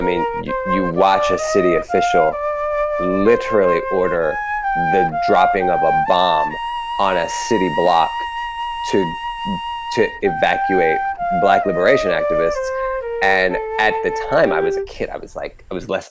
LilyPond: \new Staff \with { instrumentName = "flute" } { \time 4/4 \tempo 4 = 129 ais'4 c''4 d''4 dis''4 | f''4 d''2 c''4~ | c''4 gis''4 g''4 f''4 | g''4 a''4 ais''2~ |
ais''1~ | ais''2 g''2 | f''4 dis''4 d''4 c''4 | ais'4 a'2 g'4 | }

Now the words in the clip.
mean you, you watch a city official literally order the dropping of a bomb on a city block to to evacuate black liberation activists and at the time, I was a kid. I was like, I was less